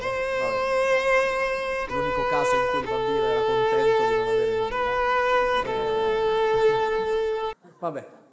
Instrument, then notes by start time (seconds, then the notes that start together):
violin
0.00 C5
1.89 B4
2.86 A4
4.71 B4
5.65 A4